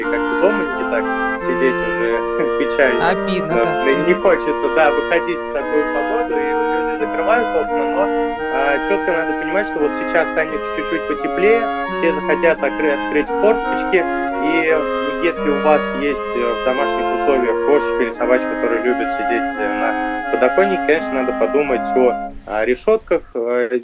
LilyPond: <<
  \new Staff \with { instrumentName = "flute" } { \time 4/4 \tempo 4 = 86 ais'4 c''2 d''4 | dis''4 f''8 dis''8 d''2 | dis''8 f''8 fis''4 f''2 | g''2 dis''2 |
f''4 ais''4 gis''4 fis''4 | f''4 dis''2. | f''4 cis''4 dis''4 f''4 | fis''4 f''4 dis''4 f''4 | }
  \new Staff \with { instrumentName = "oboe" } { \time 4/4 f'4. g'8 a'4 ais'4~ | ais'4 c''4 ais'2 | gis'4 ais'4 b'4 ais'4~ | ais'2 gis'4 c''4 |
cis''2 c''4 ais'4 | gis'8 ais'8 c''4 cis''4 c''4~ | c''4 ais'4 gis'2~ | gis'1 | }
  \new Staff \with { instrumentName = "clarinet" } { \time 4/4 d'4 c'4 f'2 | g'4 f'2. | dis'2. d'4 | dis'2. gis'4~ |
gis'4 fis'8 f'8 dis'4 cis'8 dis'8 | f'8 fis'8 gis'4 ais'4 gis'4 | f'2 dis'4 cis'4 | dis'4 cis'4 c'4 gis4 | }
  \new Staff \with { instrumentName = "bassoon" } { \time 4/4 ais4 a4 f4 ais4 | a8 g8 a4 ais2 | b4 ais4 gis4 ais4 | dis4 dis'4 c'4 gis4 |
cis'4 fis4 gis4 ais8 c'8 | cis'4 c'4 g4 gis4 | a4 ais4 c'4 cis'4 | c'4 cis'4 gis4 cis4 | }
>>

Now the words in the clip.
и как-то дома не так сидеть уже печально. Обидно, да. Не хочется, да, выходить в такую погоду, и люди закрывают окна, но а, четко надо понимать, что вот сейчас станет чуть-чуть потеплее, все захотят открыть, открыть форточки, и если у вас есть э, в домашних условиях кошечка или собачка, которые любят сидеть э, на подоконнике, конечно, надо подумать о решетках э,